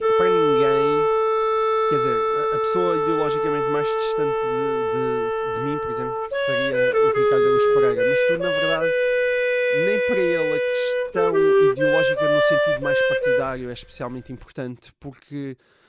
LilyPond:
\new Staff \with { instrumentName = "clarinet" } { \time 4/4 \tempo 4 = 143 a'1~ | a'1~ | a'1~ | a'2. cis''4 |
b'8 a'8 gis'2 b'4 | cis''4 b'2.~ | b'2~ b'8 a'8 g'4 | c''4 d''4. c''4 b'8 | }